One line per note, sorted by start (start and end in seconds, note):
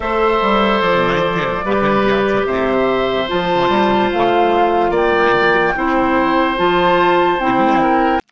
0.00 0.40 A3
0.00 1.63 A4
0.00 1.65 C5
0.00 0.81 E5
0.41 0.81 G3
0.81 1.63 F3
0.81 2.45 D5
1.63 2.45 G3
1.63 3.27 G4
1.63 2.46 B4
2.45 3.27 C3
2.45 4.90 C5
2.45 3.28 E5
3.27 3.68 F3
3.27 5.74 F4
3.27 4.11 A5
3.68 4.10 G3
4.12 4.90 A3
4.12 4.94 F5
4.90 5.72 A#3
4.90 5.73 D5
4.90 6.57 G5
5.75 6.58 C4
5.75 6.56 E4
5.75 7.81 C5
6.56 7.39 F3
6.56 7.38 F4
6.56 7.40 A5
7.39 8.20 C4
7.39 8.20 E4
7.39 8.20 G5
7.81 8.20 A#4